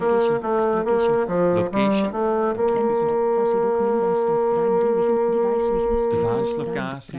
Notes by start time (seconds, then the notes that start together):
0.00 A#3
0.42 A3
0.84 A#3
1.27 F3
1.71 G3
2.12 A3
2.56 A#3